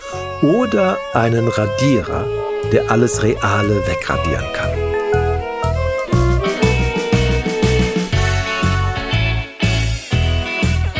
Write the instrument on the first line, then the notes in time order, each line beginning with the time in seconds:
violin
0.00 C#5
1.35 C5
2.04 G#4
3.36 C#5
3.69 C5
4.05 C#5
4.38 D#5
4.74 G#4
5.39 A#4
5.74 C5
6.07 F4
6.39 G4
6.58 A4
6.74 A#4
7.43 A4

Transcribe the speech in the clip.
oder einen Radierer, der alles Reale wegradieren kann?